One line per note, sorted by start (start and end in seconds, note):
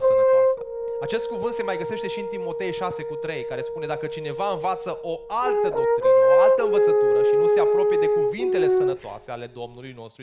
0.00 0.57 C5
0.57 5.42 A#4
5.42 5.72 G#4
5.74 6.01 A#4
6.01 6.59 C5
6.59 8.35 G#4
8.38 8.97 F#4